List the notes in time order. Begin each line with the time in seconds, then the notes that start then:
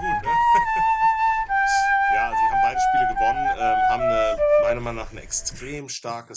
0.00 G#5
0.25 A#5
0.65 A5
1.47 G5
2.30 A5
2.51 G5
2.72 F#5
3.15 G5
3.34 F#5
3.44 G5
3.58 F#5
3.98 E5
4.37 D5